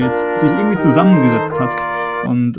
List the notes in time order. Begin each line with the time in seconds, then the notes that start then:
0.00 A#3 D4 F4 A#4
0.74 D#3 D#4 G4
1.11 A4 C5
1.50 A#3 F4 A#4
1.56 D5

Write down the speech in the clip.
jetzt sich irgendwie zusammengesetzt hat und